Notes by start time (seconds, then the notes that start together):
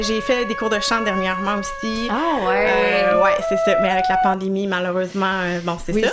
0.00 C#5
2.43 B4
2.90 D5
3.39 E5
3.87 F#5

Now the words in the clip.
J'ai fait des cours de chant dernièrement aussi. Ah ouais. Ouais, c'est ça. Mais avec la pandémie, malheureusement, bon, c'est oui, ça.